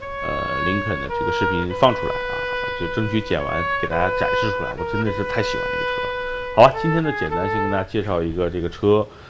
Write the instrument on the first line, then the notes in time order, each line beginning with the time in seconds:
oboe
0.00 C#5
1.09 A#4
1.69 B4
3.38 C#5
3.90 B4
4.76 A#4
5.05 B4
6.73 A4
7.03 G#4
7.29 A4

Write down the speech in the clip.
呃林肯的这个视频放出来啊，就争取剪完给大家展示出来。我真的是太喜欢这个车了。好吧，今天的简单先跟大家介绍一个这个车，